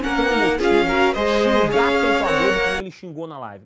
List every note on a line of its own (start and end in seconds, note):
0.00 0.59 A#3
0.00 0.28 C#4
0.00 0.58 A#4
0.00 0.59 F#5
0.30 0.58 D#4
0.58 1.15 C#4
0.58 0.87 F4
0.58 0.86 G#4
0.58 1.14 F5
0.87 1.15 F#4
0.87 1.13 A#4
1.13 1.71 G#3
1.13 2.24 G#4
1.13 1.69 C5
1.13 1.70 D#5
1.70 2.25 C#4
1.70 2.80 C#5
1.70 2.25 F5
2.24 2.53 C4
2.24 2.80 A#4
2.24 2.80 F#5
2.54 2.80 A#3